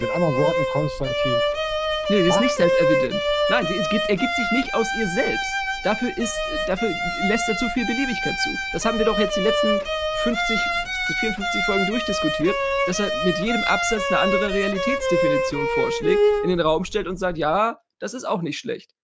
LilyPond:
\new Staff \with { instrumentName = "violin" } { \time 4/4 \tempo 4 = 116 c''2 d''4 dis''4 | d''4 c''4 d''4 dis''4 | f''4 g''2. | dis''4 f''2 g''4~ |
g''4 dis''4 d''4 dis''4 | f''4 fis''4 f''4 dis''4 | cis''4 dis''4 f''4 cis''4 | dis''8 cis''8 c''4 ais'4 gis'4 | }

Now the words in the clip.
Mit anderen Worten, Konstantin. Nee, das ist nicht self-evident. Nein, sie, es gibt, ergibt sich nicht aus ihr selbst. Dafür ist, dafür lässt er zu viel Beliebigkeit zu. Das haben wir doch jetzt die letzten 50, 54 Folgen durchdiskutiert, dass er mit jedem Absatz eine andere Realitätsdefinition vorschlägt, in den Raum stellt und sagt, ja, das ist auch nicht schlecht.